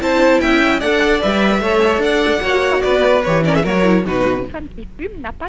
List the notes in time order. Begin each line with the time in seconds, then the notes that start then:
0.00 C4 E4 C5 A5
0.40 C#4 E5 G5
0.79 D4 A4 D5 F#5
1.21 G3 B4 E5
1.61 A3 A4 C#5
1.98 D4 F#5
2.04 D5
2.40 A#3 F#4 C#5
2.81 B3 B4 D5
3.23 E3 G4 C#5
3.44 C#4 A#4 D5
3.55 G#4 E5
3.62 F#3 F#4 A#4 C#5
3.83 E4
4.05 B2 D#4 F#4 B4